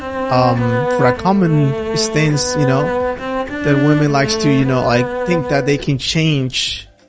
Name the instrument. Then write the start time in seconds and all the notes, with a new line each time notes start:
cello
0.00 C4
0.58 B3
1.15 A3
2.31 B3
3.18 C4
3.49 D4
4.06 A3
4.63 B3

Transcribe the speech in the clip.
um, for a common stance, you know, that women likes to, you know, like think that they can change